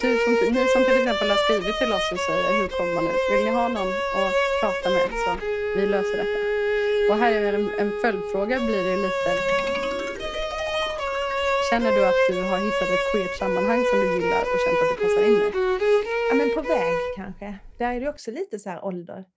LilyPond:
\new Staff \with { instrumentName = "violin" } { \time 4/4 \tempo 4 = 112 ais'4 c''4 d''4 dis''4 | cis''4 c''2 cis''4~ | cis''4 c''8 ais'8 gis'2~ | gis'1 |
cis''2. dis''4~ | dis''8 cis''4. c''4 cis''4~ | cis''4 b'4. ais'8 b'4 | gis'4 fis'8 gis'8 ais'4 b'4 | }